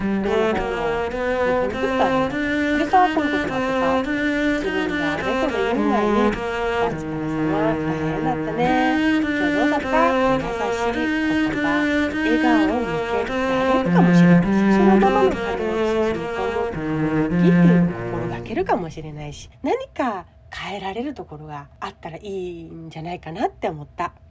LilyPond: \new Staff \with { instrumentName = "cello" } { \time 4/4 \tempo 4 = 104 g8 a8 ais4 b4 c'4 | d'4 dis'8 d'8 c'4 d'4 | dis'8 d'8 c'8 ais8 gis4 ais4 | dis2. dis'4 |
d'4 c'4 ais4 dis'4 | d'4 dis'4 ais4 c'4 | f4 g4 c'8 ais8 a4 | ais4 dis4 f4 ais,4 | }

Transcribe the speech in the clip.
どうのこうの。もう本当に大変だった。でさこういうことがあってさ」って。自分があれこれ言う前に「お疲れ様大変だったね。今日どうだった?」って優しい言葉。笑顔を向けられるかもしれないしそのままの彼を包み込む雰囲気っていうのを心がけるかもしれないし何か変えられるところがあったらいいんじゃないかなって思った